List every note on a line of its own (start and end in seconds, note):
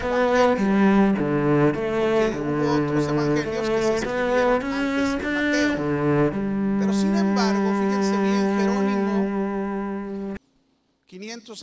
0.01 0.57 B3
0.57 1.14 G3
1.19 1.74 D3
1.74 2.32 A3
2.32 3.44 D3
3.44 4.02 A3
4.04 4.61 B3
4.61 5.18 C#4
5.22 5.77 D4
5.77 6.32 D3
6.32 10.36 G3